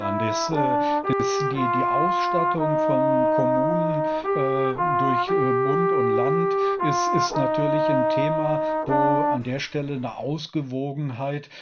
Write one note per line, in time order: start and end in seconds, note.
0.00 0.51 E4
0.54 1.03 D4
1.03 1.55 G4
1.55 2.58 F4
2.58 4.24 D#4
4.24 4.75 G4
4.77 5.27 F4
5.27 6.79 G4
6.79 7.30 F4
7.33 8.87 D#4
8.88 9.40 D4